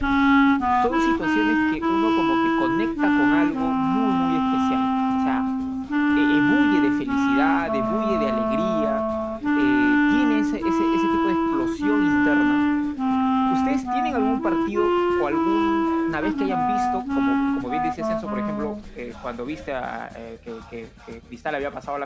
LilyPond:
\new Staff \with { instrumentName = "clarinet" } { \time 4/4 \tempo 4 = 102 cis'4 b8 e'8 dis'4 e'4~ | e'4 d'4 c'2~ | c'2 d'2 | cis'4 a2. |
d'2 e'2 | d'2 c'4. b8 | c'8 e'8 f'4 e'4. dis'16 cis'16 | b4 cis'4 b8 a8 gis4 | }